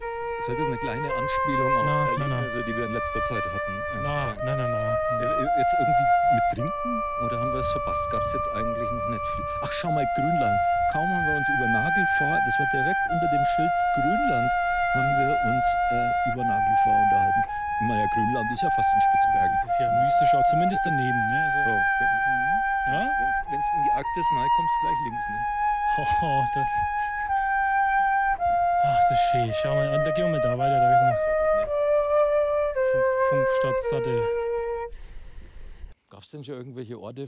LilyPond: \new Staff \with { instrumentName = "flute" } { \time 4/4 \tempo 4 = 55 ais'4 c''4 d''2 | dis''4 f''4 d''2~ | d''4 f''4 g''2 | f''2. g''4 |
gis''4 g''4 f''4 g''4~ | g''4. gis''8 ais''4 gis''4~ | gis''4 g''4 f''4 dis''4 | f''8 dis''8 d''4 c''4 ais'4 | }